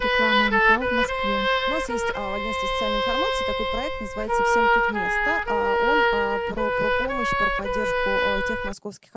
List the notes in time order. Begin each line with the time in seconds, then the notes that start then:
0.00 B4
0.51 A4
0.81 B4
1.07 C5
1.88 A#4
2.13 C5
4.28 A#4
4.93 G#4
5.45 A#4
6.56 B4
7.08 C#5
7.63 B4